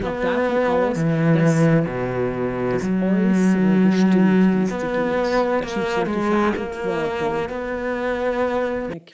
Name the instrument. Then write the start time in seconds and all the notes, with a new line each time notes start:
cello
0.02 B3
0.95 E3
1.85 B2
2.81 F#3
4.70 B3
5.63 A#3
6.06 G#3
6.56 A#3
7.49 B3